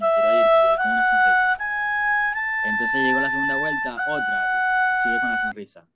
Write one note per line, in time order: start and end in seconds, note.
0.00 0.77 E5
0.77 1.56 F#5
1.58 2.34 G#5
2.34 3.92 A5
3.96 5.52 F#5